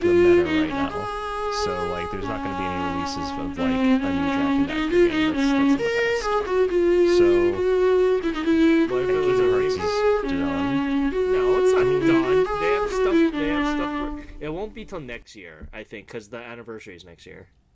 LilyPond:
\new Staff \with { instrumentName = "viola" } { \time 4/4 \tempo 4 = 135 f'4 dis'8 cis'8 gis'2~ | gis'4 cis'2. | c'4 cis'4. dis'8 f'8 dis'8 | cis'4 ais'4 gis'8 fis'8 f'4~ |
f'4 fis'4. e'16 dis'16 e'4 | fis'2 gis'4 cis'4~ | cis'4 fis'2 e'8 fis'8 | gis'4 fis'8 e'8 d'2 | }